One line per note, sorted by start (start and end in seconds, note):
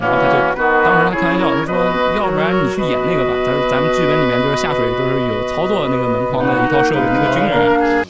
0.00 0.56 E3
0.00 0.54 A#3
0.00 0.56 C#4
0.00 0.55 F#4
0.55 1.12 D#3
0.55 1.12 B3
0.55 1.11 F#4
0.55 1.10 B4
1.11 1.68 C#3
1.11 1.67 E4
1.11 1.38 G#4
1.11 1.66 C#5
1.38 1.66 A#4
1.66 2.22 B2
1.66 6.36 F#4
1.66 2.22 B4
1.66 2.22 D#5
2.22 2.77 F#3
2.22 2.77 A#4
2.22 2.78 C#5
2.77 5.83 B2
2.77 6.38 B4
2.77 6.37 D#5
5.84 6.67 B3
6.36 7.47 D#4
6.36 6.93 F#4
6.36 6.93 F#5
6.68 6.94 A#3
6.93 7.49 G#3
6.93 7.49 B4
6.93 8.04 F5
7.50 8.04 A#3
7.50 8.04 D4
7.50 7.78 A#4
7.80 8.04 G#4